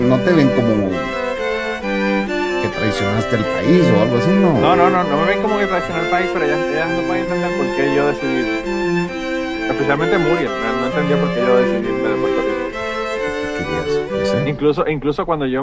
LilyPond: <<
  \new Staff \with { instrumentName = "violin" } { \time 4/4 \tempo 4 = 132 d''2 e''4 fis''4 | g''4 a''4 g''8 f''8 e''4 | d''2 c''4 d''4 | e''4 f''4 g''2 |
a''2 g''4 a''4 | g''2 f''4 e''4 | d''2 c''2 | e''4 fis''2 d''4 | }
  \new Staff \with { instrumentName = "violin" } { \time 4/4 b'2 c''2 | b'4 d''2~ d''8 c''8~ | c''4 b'4 g'4 b'4 | c''1~ |
c''1~ | c''4. b'8 a'8 b'8 c''4~ | c''4 b'4 g'2 | c''2 b'8 a'8 b'4 | }
  \new Staff \with { instrumentName = "viola" } { \time 4/4 g'2. a'4 | d'4 f'4 g'4. a'16 ais'16 | a'4 g'8 f'8 e'4 g'4~ | g'4 f'2 e'4 |
f'2 e'4 f'4 | e'2 f'4 g'4 | gis'4 g'8 f'8 e'2 | a'2 g'8 fis'8 g'4 | }
  \new Staff \with { instrumentName = "cello" } { \time 4/4 g2 c'8 b8 a4 | g4 d'8 c'8 b4 c'4 | f4 g4 c4 g4 | c'8 ais16 c'16 a8 ais8 c'4 c4 |
f8 g8 a4 ais8 a8 g8 f8 | c'4 a4 d'4 c'4 | f4 g4 c4 c'8 b8 | a4 d'4 d4 g4 | }
>>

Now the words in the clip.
no te ven como que traicionaste al país o algo así, ¿no? No, no, no, no me ven como que traicioné el país, pero ellas, ellas no pueden entender por qué yo decidí irme. Especialmente Muriel, no, no entendía por qué yo decidí irme de Puerto Rico. Porque querías crecer. Incluso, incluso cuando yo